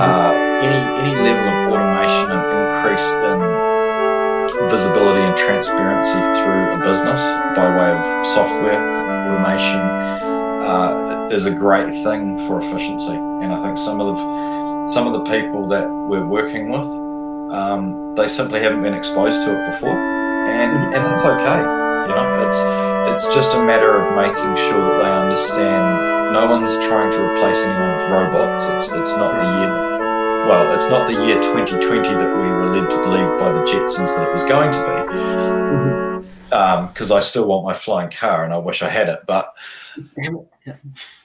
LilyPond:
<<
  \new Staff \with { instrumentName = "clarinet" } { \time 4/4 \tempo 4 = 53 d''4. e''8 fis''4 e''4 | d''4 e''4 fis''2 | e''2 fis''2~ | fis''1~ |
fis''4 g''8 a''4 g''8 fis''8 e''8~ | e''4. d''4 e''4 cis''8~ | cis''4 d''8 e''4 cis''4 b'8 | a'2 gis'8 a'8 fis'4 | }
  \new Staff \with { instrumentName = "trumpet" } { \time 4/4 a'4 b'8 cis''8 d''4 cis''4 | b'4 a'2 b'4~ | b'4 a'2.~ | a'1~ |
a'2~ a'8 d''4.~ | d''8 cis''4 a'4 b'4 a'8~ | a'4. b'4 a'4 gis'8 | fis'2 f'4 cis'4 | }
  \new Staff \with { instrumentName = "saxophone" } { \time 4/4 fis'4 g'4 a'4. g'8 | fis'4 e'4 d'2~ | d'4 cis'4 d'2~ | d'1~ |
d'4. e'4 d'4 b'8~ | b'8 a'8 g'8 fis'4 e'4.~ | e'8 fis'4 e'4. fis'8 f'8 | fis'8 e'8 dis'8 fis'8 cis'4 a4 | }
  \new Staff \with { instrumentName = "bassoon" } { \time 4/4 d'4 g4 d4 a4 | b4 cis'4 d'8 cis'8 b8 a8 | g4 a4 d2~ | d1~ |
d8 d'4 cis'4 b8 a8 g8~ | g8 a4 d4 gis4 a8~ | a8 gis8 fis8 gis4 a4 d'8 | cis'4 b4 cis'4 fis4 | }
>>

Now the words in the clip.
Uh, any any level of automation and increase in visibility and transparency through a business by way of software automation uh, is a great thing for efficiency. And I think some of the some of the people that we're working with, um, they simply haven't been exposed to it before, and mm-hmm. and that's okay. You know, it's it's just a matter of making sure that they understand. No one's trying to replace anyone with robots. It's it's not right. the year well, it's not the year 2020 that we were led to believe by the Jetsons that it was going to be. Because mm-hmm. um, I still want my flying car and I wish I had it, but.